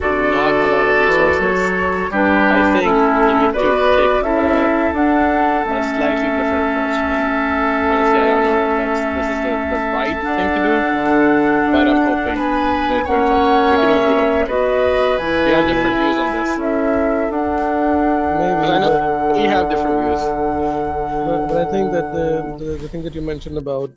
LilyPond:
<<
  \new Staff \with { instrumentName = "flute" } { \time 4/4 \tempo 4 = 85 d''2 cis''4 b'4 | a'4 d''4 e''4 fis''4 | e''1~ | e''2~ e''8 fis''4.~ |
fis''4. gis''4 fis''4 e''8~ | e''8 dis''4 gis''2 e''8~ | e''8 fis''2.~ fis''8~ | fis''1 | }
  \new Staff \with { instrumentName = "oboe" } { \time 4/4 a'2. g'4 | e'4 b'4 a'2~ | a'1~ | a'1~ |
a'4. b'4 cis''4.~ | cis''8 b'2. a'8~ | a'1~ | a'1 | }
  \new Staff \with { instrumentName = "clarinet" } { \time 4/4 fis'2. d'4 | cis'4 fis'4 e'4 d'4 | cis'1~ | cis'2~ cis'8 d'4.~ |
d'2~ d'8 cis'4.~ | cis'8 fis'4 e'2~ e'8~ | e'8 d'2.~ d'8~ | d'1 | }
  \new Staff \with { instrumentName = "bassoon" } { \time 4/4 d4. e8 fis4 g4 | a4 b4 cis'4 d'4 | a1~ | a2~ a8 d'4 d8~ |
d8 d'4 b4 ais4.~ | ais8 b4 e4 e'4 cis'8~ | cis'8 d'2 d4.~ | d1 | }
>>